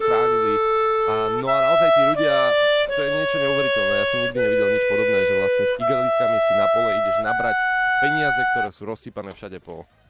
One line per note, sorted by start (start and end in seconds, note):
0.00 1.44 A4
1.46 2.15 E5
2.15 2.88 D5
2.88 4.33 C#5
4.34 5.79 B4
5.79 7.24 E5
7.24 8.68 F#5